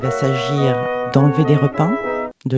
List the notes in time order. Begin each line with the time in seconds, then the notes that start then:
0.00 A#3 F#4 C#5 E5
0.56 B3 B4 D#5
1.12 C4 A4 C#5
1.43 D#5
1.70 C#4 E4 G#4 E5
2.03 B3 D#4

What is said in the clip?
va s'agir d'enlever des repeints, de